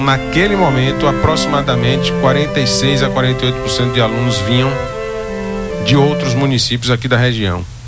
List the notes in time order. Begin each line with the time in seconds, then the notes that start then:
0.00 A3 C4 C5 F5
0.45 D4
0.81 G3 E4 E5
1.24 C4
1.63 F3 A4 D5
2.44 G3 G4 B4
3.25 C4 C5 E5
4.47 B3
4.91 A3 A4
5.27 G3
5.70 F3 D5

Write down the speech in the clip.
Naquele momento, aproximadamente 46 a 48% de alunos vinham de outros municípios aqui da região.